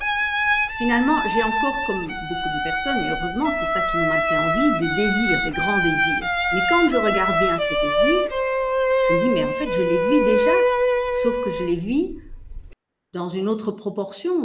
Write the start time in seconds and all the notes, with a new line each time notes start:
0.00 G#5
0.68 A5
2.08 F#5
3.44 E5
4.81 F#5
5.53 G5
6.21 F5
6.91 E5
7.58 D5
8.30 C5
9.65 B4